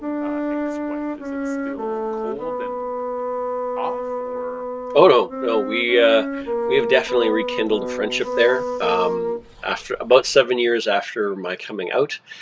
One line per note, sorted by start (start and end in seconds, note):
0.00 1.18 D4
1.19 1.76 C#4
1.76 2.35 A3
2.37 5.28 B3
5.28 5.86 C4
5.86 6.44 C#4
6.45 7.03 A#3
7.06 7.64 B3
7.66 8.22 B2
8.22 8.80 B3
8.80 9.39 A#3